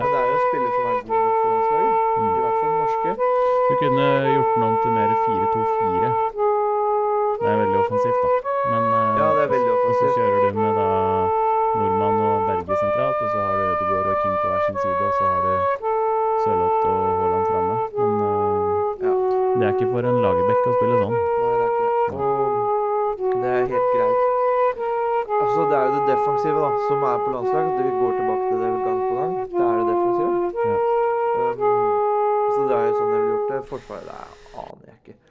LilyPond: \new Staff \with { instrumentName = "saxophone" } { \time 4/4 \tempo 4 = 57 b'4 a'2 b'4 | a'2 gis'4 ais'8 b'8 | cis''4 b'4 a'2 | d''2 cis''4 a'4~ |
a'4 gis'4 fis'4 b'4 | ais'4 gis'4 fis'8 b'4 ais'8 | gis'2 fis'2 | f'4 ais'4 gis'2 | }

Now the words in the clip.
Men det er jo en spiller som er god nok for landslaget. Mm. I hvert fall den norske. Du kunne gjort den om til mer 4-2-4. Det er veldig offensivt, da. Men, eh, Ja, det er og- offensivt. Og så kjører du med da Nordmann og Berge sentralt, og så har du Ødegaard og King på hver sin side, og så har du Sørloth og Haaland framme. Men uh, Ja. det er ikke for en lagerbekk å spille sånn. Nei, det er ikke det. Nei. Og det er helt greit. Altså, Det er jo det defensive da, som er på landslag. Det- Vi går tilbake til det gang på gang. Det er det defensive. Ja. Um, så det er sånn jeg ville gjort det. Forsvaret det er, aner jeg ikke.